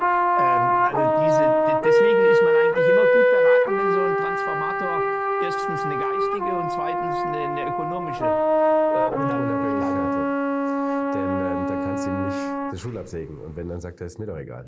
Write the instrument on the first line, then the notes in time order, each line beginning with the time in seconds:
trombone
0.00 F4
0.95 D#4
1.82 A#4
2.74 B4
3.67 G4
6.38 F4
8.20 D#4
9.12 C#4